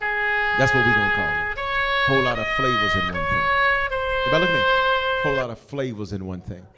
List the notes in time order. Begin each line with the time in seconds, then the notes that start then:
0.00 G#4
1.56 C#5
2.34 D#5
3.13 C#5
3.90 C5